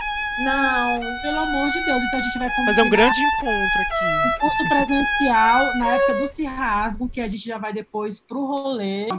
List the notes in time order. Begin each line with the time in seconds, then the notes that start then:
0.00 G#5
1.01 F#5
2.47 G#5
2.92 A5
3.45 G#5
3.90 E5
4.39 A5
4.88 G#5
5.33 F#5
5.83 C#5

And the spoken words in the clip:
Não. Pelo amor de Deus. Então a gente vai fazer um grande encontro aqui. Um curso presencial na época do Cirrasgo, que a gente já vai depois pro rolê.